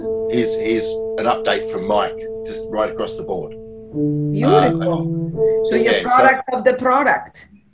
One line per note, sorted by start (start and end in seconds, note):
0.00 3.92 A3
3.92 4.61 D3
4.61 5.33 E3
5.35 6.06 A3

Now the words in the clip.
here's here's an update from Mike, just right across the board. Beautiful. Uh, so your yeah, product so, of the product,